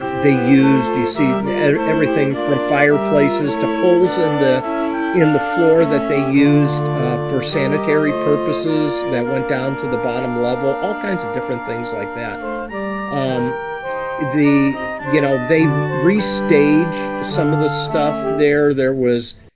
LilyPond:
<<
  \new Staff \with { instrumentName = "clarinet" } { \time 4/4 \tempo 4 = 104 c''2 e''8 d''8 c''4 | d''4 e''4 cis''4 d''4 | e''8 g''8 f''4 e''4 d''4~ | d''4 dis''2 d''4 |
f''1~ | f''2 ais''4 g''4~ | g''4 ais''4 a''2 | g''2 f''4 e''4 | }
  \new Staff \with { instrumentName = "saxophone" } { \time 4/4 g'4 a'4 ais'4 a'8 g'8 | f'4 ais'4 a'2~ | a'2~ a'8 g'8 f'4~ | f'4 ais'4 c''4 ais'4~ |
ais'1~ | ais'4. c''8 d''4 ais'4 | c''4 d''8 dis''8 c''8 dis''8 d''8 c''8 | b'2 a'4. g'8 | }
  \new Staff \with { instrumentName = "viola" } { \time 4/4 e'4. f'8 g'8 f'8 e'4 | d'4 g'8 f'8 e'4 d'4 | e'4 d'4 cis'4 a4~ | a4 g'4 f'2 |
d'1~ | d'2 g'2~ | g'2. fis'4 | d'2. cis'4 | }
  \new Staff \with { instrumentName = "double bass" } { \time 4/4 c'8 b8 a4 g4 a4 | ais4 g4 a4 b4 | cis'4 d'4 a4 d4~ | d4 g4 a4 ais4~ |
ais1~ | ais4. a8 g4 dis4 | dis'4 d'8 c'8 d'4 d4 | g2 d4 a4 | }
>>